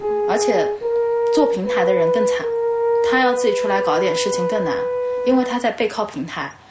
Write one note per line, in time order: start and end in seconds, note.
0.00 0.79 G#4
0.81 1.61 A#4
1.63 2.40 B4
2.40 3.19 A#4
3.19 5.59 B4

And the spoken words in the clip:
而且做平台的人更惨，他要自己出来搞点事情更难，因为他在背靠平台